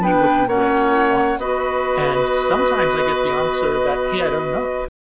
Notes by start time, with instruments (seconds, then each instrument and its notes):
0.00 bassoon B3, clarinet D4, oboe B4, flute G5
0.46 bassoon A#3, clarinet C#4, oboe C#5, flute F#5
1.37 bassoon B3, clarinet F#4, oboe B4, flute D#5